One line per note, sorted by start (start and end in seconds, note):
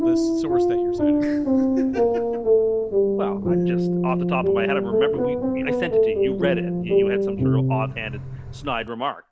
0.00 0.49 E4
0.49 0.98 F4
0.98 1.44 D4
1.44 1.93 C4
1.95 2.43 A#3
2.43 2.91 A3
2.91 3.40 G3
3.44 4.42 F3
4.42 4.90 G3
4.90 5.15 A3
5.17 5.41 B3
5.41 5.66 C4
5.66 5.90 B3
5.90 6.15 A3
6.15 6.38 G3
6.38 6.87 F3
6.89 7.38 G3
7.39 7.88 C3